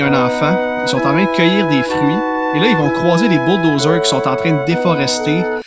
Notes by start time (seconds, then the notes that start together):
0.00 B3 D#4 B4 F#5
0.95 E4 G#5
1.86 D#4 F#4 A5
2.82 E4 G#5
3.77 A3 C#5 F#5
4.68 B3 D#4 B4
5.17 A4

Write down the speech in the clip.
un enfant. Ils sont en train de cueillir des fruits. Et là, ils vont croiser des bulldozers qui sont en train de déforester.